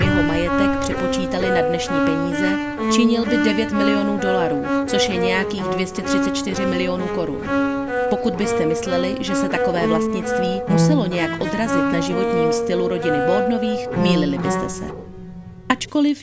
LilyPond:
\new Staff \with { instrumentName = "double bass" } { \time 4/4 \tempo 4 = 129 d'4 cis'4 c'4 b4 | cis'4 d'4 a4 d'4 | cis'4 b4 cis'8 b8 ais8 gis8 | fis4 cis'4 c'4 gis4 |
cis'4 b4 ais4 c'4 | cis'8 b8 a4 b4 e4 | e'8 dis'8 cis'4 ais2 | b2 f4 fis4 | }